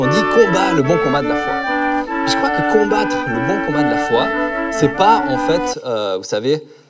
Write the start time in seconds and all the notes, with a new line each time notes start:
0.00 D4 F#4 A4 D5
0.40 C#4 E4 E5
0.59 B4
0.80 A3 A4 C#5
1.20 D4 D5
1.28 F#5
1.45 C#4
1.62 B3 D4 G5
2.06 C#4 E4 A4 A5
2.25 G5
2.43 D4 F#5
2.86 B3 B4 G5
3.26 C#4 E4 A4
3.68 D4 F#5
4.10 A3 C#4 E5
4.29 B3 D4
4.51 C#4 E4
4.72 A3 C#4
4.92 D4 F#5
5.14 C#4
5.27 B3 G5 A5
5.33 B4
5.55 F#5